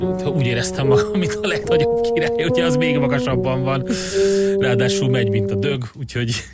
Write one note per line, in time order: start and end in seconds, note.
0.00 0.81 F#3
0.82 1.64 G#3
1.67 2.47 A#3
2.47 3.30 B3
3.30 4.11 F#3
4.11 5.75 G3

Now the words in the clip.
úgy éreztem magam, mint a legnagyobb király, ugye az még magasabban van. Ráadásul megy, mint a dög, úgyhogy